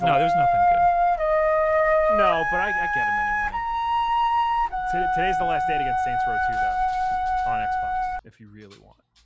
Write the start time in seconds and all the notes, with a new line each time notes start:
0.00 F5
1.18 D#5
2.32 G#5
3.51 A#5
4.70 F#5